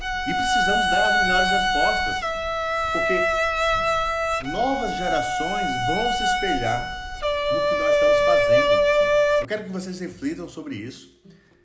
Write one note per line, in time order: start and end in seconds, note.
0.00 2.21 F#5
2.21 4.43 E5
4.44 7.22 F#5
7.22 9.44 D5